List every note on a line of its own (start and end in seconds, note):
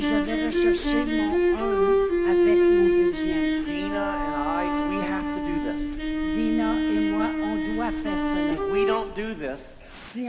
0.00 0.26 D4
0.26 0.52 D#4
0.52 0.78 F4
0.83 1.06 D4
1.06 1.30 D#4
1.30 1.56 F4
1.59 2.09 G4
2.09 3.12 F4
3.12 3.64 D#4
3.65 5.97 D4
5.97 8.04 D#4
8.04 8.56 D4
8.56 9.08 G4